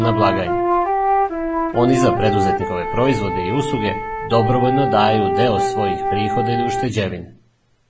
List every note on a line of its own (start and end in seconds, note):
0.00 0.41 E4
0.45 0.85 F4
0.85 1.27 G4
1.29 1.72 E4
1.73 2.15 F4
2.15 2.58 G4
2.59 4.29 A4
4.29 6.86 G4